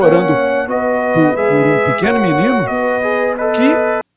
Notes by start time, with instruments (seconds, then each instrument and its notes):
0.00 tuba A#3, trombone C#4, horn C#5, trumpet F#5
0.67 tuba B3, trombone F#4, horn B4, trumpet D#5
1.35 tuba G#3, trombone G#4, trumpet E5
2.02 tuba A#3, trombone F#4, horn C#5, trumpet F#5
2.67 tuba B3, horn B4, trumpet D#5
3.02 trombone G#4
3.36 trombone A4, trumpet B4, horn D#5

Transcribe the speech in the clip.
orando por, por um pequeno menino que,